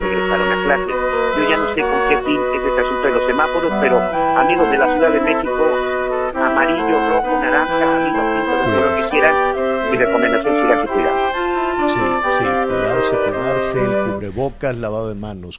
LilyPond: <<
  \new Staff \with { instrumentName = "flute" } { \time 4/4 \tempo 4 = 135 cis''2 dis''4 e''4 | fis''4 dis''2.~ | dis''16 e''4 g''4 fis''4 e''8.~ | e''16 dis''2 e''4 fis''8.~ |
fis''8. g''2~ g''16 fis''8 e''8~ | e''8 g''4 e''2 f''8~ | f''8 g''4 a''2 g''8 | f''8 dis''4 d''8 dis''4 d''4 | }
  \new Staff \with { instrumentName = "oboe" } { \time 4/4 ais'2 b'2 | cis''4 b'2.~ | b'2~ b'16 c''8 b'4 a'16~ | a'16 b'4. a'8 g'4 c''8.~ |
c''16 b'2 c''4.~ c''16~ | c''8 d''4 c''4 e''4 d''8~ | d''8 c''2 d''4.~ | d''8 b'8 c''8 b'8 c''4 b'4 | }
  \new Staff \with { instrumentName = "clarinet" } { \time 4/4 fis'2. gis'4 | fis'1~ | fis'16 b4 e'4. dis'8 e'8.~ | e'16 fis'2 e'4.~ e'16~ |
e'16 dis'4 e'2~ e'16 a'8~ | a'8 g'4. a'8 ais'4 a'8~ | a'8 g'4 f'2 g'8~ | g'1 | }
  \new Staff \with { instrumentName = "bassoon" } { \time 4/4 fis2 b8 ais8 gis4 | ais4 b2.~ | b16 g8 fis8 e4 a8 b8 c'8.~ | c'16 b2 c'8 b8 a8.~ |
a16 b4 e4 a8. b8 c'8~ | c'8 b4 c'4 cis'4 d'8~ | d'8 e'4 f'8 e'8 d'8 c'8 b8 | c'4 dis4 c4 g4 | }
>>